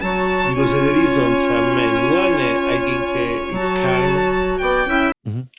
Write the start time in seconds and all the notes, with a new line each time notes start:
0.00 F#3 F#4 C#5 A5
0.54 C#4 F4 G#5
3.51 F#3 A5
3.57 F#4
4.57 B3 D5 G5
4.85 C#4 E4 E5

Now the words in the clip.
because the reasons are many. One, uh, I think uh, it's karma. Mm-hmm.